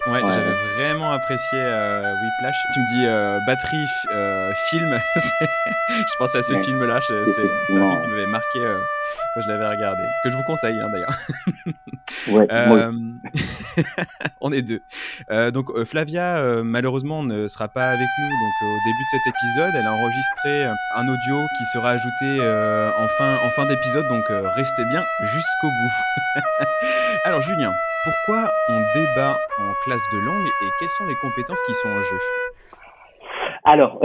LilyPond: \new Staff \with { instrumentName = "trumpet" } { \time 4/4 \tempo 4 = 59 d''4 e''4 fis''2 | e''2 d''2~ | d''4 e''2 fis''4~ | fis''1~ |
fis''4. g''8 a''4 g''4 | fis''2 dis''2 | e''4 fis''4 dis''4 e''4 | dis''4 cis''2 b'4 | }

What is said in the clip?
Ouais, Ouais, j'avais vraiment apprécié euh, Whiplash. Tu me dis euh, batterie, euh, film. je pense à ce film-là. C'est un film qui m'avait marqué euh, quand je l'avais regardé. Que je vous conseille hein, d'ailleurs. Ouais, Euh, on est deux. Euh, donc euh, Flavia, euh, malheureusement, ne sera pas avec nous. Donc euh, au début de cet épisode, elle a enregistré euh, un audio qui sera ajouté euh, en fin, en fin d'épisode. Donc euh, restez bien jusqu'au bout. Alors Julien, pourquoi on débat en classe de langue et quelles sont les compétences qui sont en jeu? Alors,